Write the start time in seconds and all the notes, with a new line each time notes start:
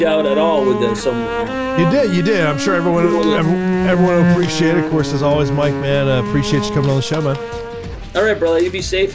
0.00 G#3
0.99 A#3
1.47 C4
1.95 C#4
2.95 G#3
3.42 F#3
3.94 F3
4.41 D#3
4.90 C#3
5.90 G#3
6.91 A#3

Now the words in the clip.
you out at all with the, some. Uh, You did, you did. I'm sure everyone everyone, everyone will appreciate it. Of course, as always, Mike, man, uh, appreciate you coming on the show, man. all right, brother. You be safe,